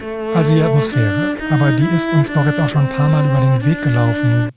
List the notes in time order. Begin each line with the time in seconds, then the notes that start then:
0.00 A3
0.90 D4
1.39 D#4
1.81 E4
2.27 D4
2.74 C4
3.60 D4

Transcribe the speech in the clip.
Also die Atmosphäre, aber die ist uns doch jetzt auch schon ein paar Mal über den Weg gelaufen.